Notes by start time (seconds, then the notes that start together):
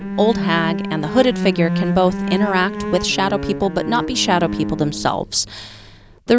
0.00 G3
1.02 G#3
1.29 F#3
1.54 F3
2.09 G3
2.58 G#3
3.10 C#3
3.64 D#3
4.13 G#2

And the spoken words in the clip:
Old Hag, and the hooded figure can both interact with shadow people but not be shadow people themselves. The